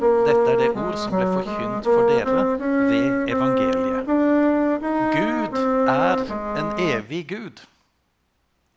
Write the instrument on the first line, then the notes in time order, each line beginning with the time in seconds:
bassoon
0.00 A#3
0.74 G#3
1.10 F#3
1.44 G#3
1.84 A#3
2.24 C4
2.58 C#4
3.29 C4
4.06 D4
4.80 D#4
5.51 C4
6.28 G#3